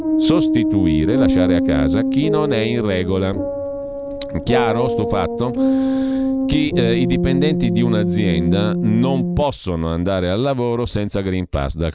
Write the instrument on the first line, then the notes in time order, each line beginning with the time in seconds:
tuba
0.00 D#4
1.11 C4
2.21 G#3
3.35 C#4
4.48 A#3
5.55 C4
6.71 F3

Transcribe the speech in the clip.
sostituire, lasciare a casa chi non è in regola. Chiaro sto fatto? Chi, eh, I dipendenti di un'azienda non possono andare al lavoro senza Green Pass dal